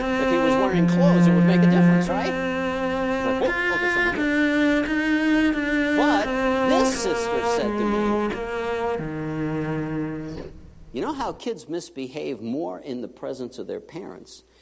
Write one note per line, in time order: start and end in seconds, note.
0.00 0.69 C4
0.72 2.06 F3
2.06 3.44 C4
3.45 4.14 F4
4.15 4.84 D4
4.86 5.53 D#4
5.53 6.22 D4
6.23 6.92 C4
6.94 7.61 A#3
7.61 8.30 G#3
8.33 8.98 A#3
8.98 10.36 D#3